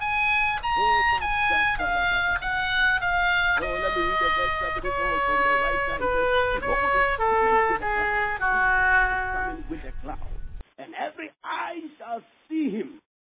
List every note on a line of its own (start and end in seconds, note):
0.00 0.60 G#5
0.62 1.21 A#5
1.21 1.78 G#5
1.78 2.38 F5
2.41 3.01 F#5
3.01 3.61 F5
3.61 4.81 D#5
4.83 6.00 C#5
6.00 6.60 B4
6.61 7.18 C#5
7.18 7.78 A4
7.81 8.39 G#4
8.39 9.59 F#4